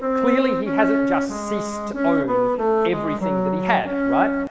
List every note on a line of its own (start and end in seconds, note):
0.00 0.64 C4
0.64 1.28 C#4
1.28 1.93 G#3
1.93 2.25 C#4
2.26 2.57 B3
2.57 2.89 A3
2.91 3.19 G#3
3.19 3.84 F#3
3.84 4.47 C#4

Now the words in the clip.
Clearly, he hasn't just ceased to own everything that he had, right?